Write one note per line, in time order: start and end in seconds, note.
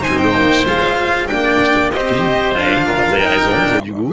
0.00 0.34 C4
0.00 0.63 D#4
0.00 1.27 C5
0.00 0.17 G#5
0.17 0.65 G5
0.34 0.65 A#3
0.64 1.29 G#3
0.64 1.27 F4
0.64 1.27 F5
1.27 1.94 A#3
1.27 1.90 D4
1.27 1.92 D5
1.27 1.90 G5
1.91 2.56 C4
1.91 2.53 G4
1.91 2.86 C5
1.91 2.55 D#5
2.53 3.17 D4
2.53 3.17 F4
2.53 3.18 F5
2.86 3.80 A#4
3.17 3.80 D#4
3.17 3.51 D#4
3.17 3.80 G5
3.51 3.80 D4